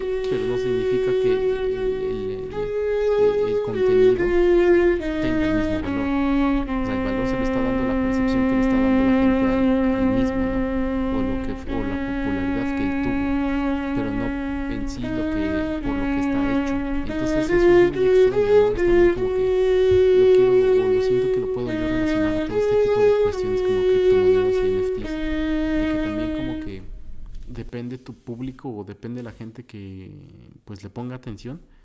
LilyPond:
\new Staff \with { instrumentName = "viola" } { \time 4/4 \tempo 4 = 72 fis'2. gis'4~ | gis'8 fis'8 f'4 dis'4 cis'4 | c'1~ | c'2 cis'2~ |
cis'2 dis'4 cis'4~ | cis'8 dis'8 f'8 fis'8 gis'8 f'8 fis'4~ | fis'2 dis'4 gis'4 | fis'2 dis'2 | }